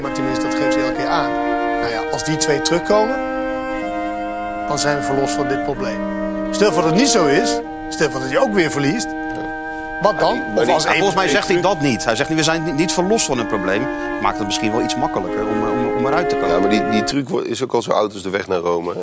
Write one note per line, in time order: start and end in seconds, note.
0.00 0.95 C4
0.00 0.95 D#4
0.00 0.93 C5
0.00 0.94 G#5
0.93 1.90 D4
0.93 1.90 F4
0.93 2.84 A#4
0.93 1.90 F5
1.90 4.76 D#4
1.90 2.86 D#4
1.90 3.80 G5
2.87 3.81 C4
2.87 4.75 C5
3.80 5.72 G#3
3.80 5.71 F5
4.75 5.71 D4
4.75 15.23 A#4
5.73 6.68 G3
5.73 7.15 D#4
5.73 6.67 D#5
6.67 7.62 A#3
6.67 7.62 F5
7.15 7.60 D4
7.60 12.35 D#3
7.60 13.31 D#4
7.60 13.34 G5
12.35 13.30 D#4
13.34 14.24 D4
13.34 14.30 F4
13.34 14.28 G#5
14.24 15.19 D#4
14.24 15.23 F#5
14.31 16.22 D#4
15.25 16.20 C4
15.25 17.12 G#4
15.25 16.19 G#5
16.19 17.12 C#4
16.19 17.12 F4
16.19 17.12 F5